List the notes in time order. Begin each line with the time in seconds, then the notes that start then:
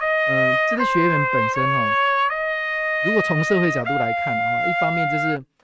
0.00 D#5
0.78 C5
1.54 C#5
2.29 D#5
3.85 F5